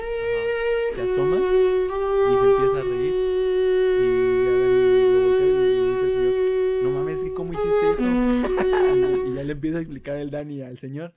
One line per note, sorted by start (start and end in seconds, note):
0.00 0.94 A#4
0.96 1.89 F#4
1.89 2.80 G4
2.80 7.49 F#4
7.53 7.98 G#4
7.98 8.45 B3
8.45 9.38 F#4